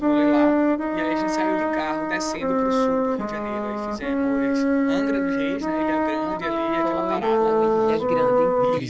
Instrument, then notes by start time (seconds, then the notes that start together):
bassoon
0.00 D4
0.78 D#4
2.40 C4
3.17 G#3
4.00 C#4
5.60 D#4
6.40 E4
7.21 A3
7.99 B3